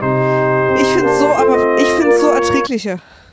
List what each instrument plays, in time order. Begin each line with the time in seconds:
0.00 tuba C3, trombone D#4, horn G4, trumpet C5
0.68 tuba C4
1.01 tuba A#3, trombone D4
1.35 tuba A3, trombone C4, horn F4
1.52 trumpet D#5
2.01 tuba A#3, trombone A#3, trumpet D5
2.18 trumpet C#5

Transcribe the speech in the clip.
Ich finde es so, aber ich finde es so erträglicher.